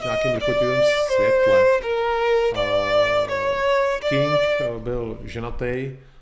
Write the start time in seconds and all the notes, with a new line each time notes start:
0.00 D#5
0.40 D5
1.08 C5
1.82 A#4
2.55 D5
3.28 C#5
4.01 D5